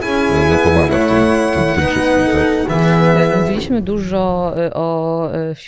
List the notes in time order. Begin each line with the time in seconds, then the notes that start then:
0.00 C#4 E4 G#4 G#5
0.47 B3
0.90 A3 C#5 F#5
1.76 B3 D#4 B4
2.24 A4
2.68 E3 B3 G#4 E5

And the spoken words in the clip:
no, pomaga w tym, w tym, mhm. w tym wszystkim, tak? Mówiliśmy dużo o